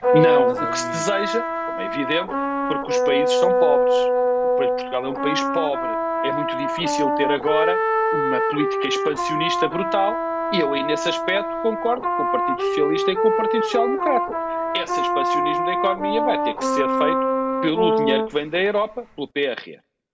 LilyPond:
\new Staff \with { instrumentName = "trombone" } { \time 4/4 \tempo 4 = 105 b4 e'2. | cis'4 b2.~ | b4 cis'4 e'2 | d'4 a'2 g'4 |
f'4 e'2.~ | e'4 f'4 g'4 a'4 | g'8 f'8 e'4 f'2 | d'4 c'2 a4 | }